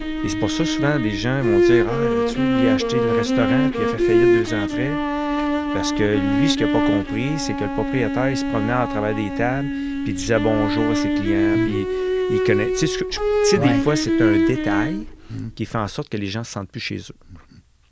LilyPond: \new Staff \with { instrumentName = "viola" } { \time 4/4 \tempo 4 = 128 dis'2. f'4 | ais4 c'4 ais4 c'4 | ais8 f'4 dis'8 d'2~ | d'4 cis'4 d'4 cis'4~ |
cis'1~ | cis'2 d'2 | e'4 fis'2. | gis'4 cis'8 dis'8 e'4 dis'4 | }